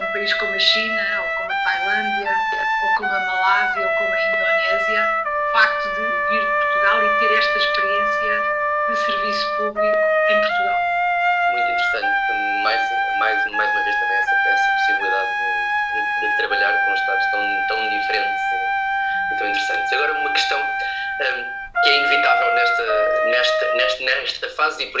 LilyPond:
\new Staff \with { instrumentName = "trumpet" } { \time 4/4 \tempo 4 = 80 e''2 g''4 a''4 | fis''4 e''2 d''4~ | d''1~ | d''4 dis''4 f''2 |
g''2 gis''4 g''4 | gis''2 g''2~ | g''1~ | g''4 f''4. dis''4. | }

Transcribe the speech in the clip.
um país como a China, ou como a Tailândia, ou como a Malásia, ou como a Indonésia, o facto de vir de Portugal e ter esta experiência de serviço público em Portugal. Muito interessante. Mais, mais, mais uma vez também essa, essa possibilidade de, de, de trabalhar com estados tão, tão diferentes e, e tão interessantes. Agora uma questão, um, que é inevitável nesta, nesta, nesta, nesta fase e por